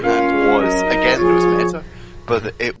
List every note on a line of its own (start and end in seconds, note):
0.00 0.31 A#3
0.00 0.85 C#4
0.00 0.58 F4
0.00 0.60 F5
0.31 0.59 G#3
0.59 1.17 F#3
0.59 1.18 A#4
0.59 1.16 D#5
0.85 1.14 D#4
1.15 1.76 F3
1.15 1.73 F4
1.15 1.75 G#4
1.15 1.74 C#5